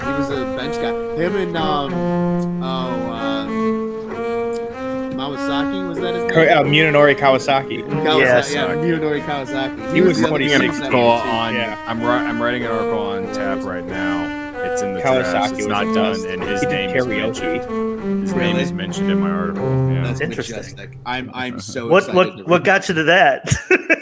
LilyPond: \new Staff \with { instrumentName = "double bass" } { \time 4/4 \tempo 4 = 95 cis'8 c'8 ais4 gis8 fis8 f4~ | f8 c'8 cis'8 a4 ais4 c'8~ | c'8 cis'4 ais4 gis4.~ | gis8 dis4 ais4 dis'8 d'8 c'8~ |
c'8 d'4 dis'4. d'4 | ais4 c'4 d'4 b4 | c'4 a4 b4 c'8 b8 | a8 g8 f4 g4 c4 | }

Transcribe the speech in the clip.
He was a bench guy. Him and um, oh um, Mawasaki was that his name? uh, Munenori Kawasaki Mm, Kawasaki, yes. yeah, Munenori yeah. Kawasaki. He was the other- funny he reading an was that article one, too. on. Yeah. I'm I'm writing an article on Hilarious. tap right now. It's in the Kawasaki drafts. It's not done, best. and his He did name is mentioned. His name is mentioned in my article. Yeah, That's Interesting. majestic. I'm I'm so What excited what what got you to that?